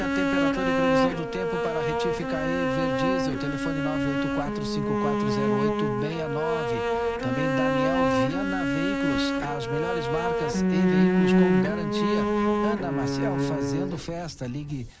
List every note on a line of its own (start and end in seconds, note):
0.00 0.55 C#4
0.55 1.10 C4
1.12 2.21 A#3
2.21 3.32 C4
3.34 4.44 C#4
4.44 6.11 G#3
6.11 7.20 A#3
7.20 8.31 C4
8.31 9.42 C#4
9.44 10.53 A#3
10.53 11.64 F#3
11.67 12.78 G#3
12.79 13.90 C#3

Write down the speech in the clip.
a temperatura e previsão do tempo para retificar aí Verdiesel, telefone 984540869. Também Daniel Viana Veículos, as melhores marcas e veículos com garantia. Ana Maciel fazendo festa, ligue